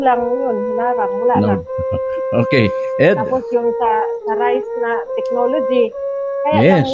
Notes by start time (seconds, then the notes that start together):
0.00 B4
1.66 C5
3.38 A#4
4.21 G#4
4.62 A#4
5.06 C5
5.91 C#5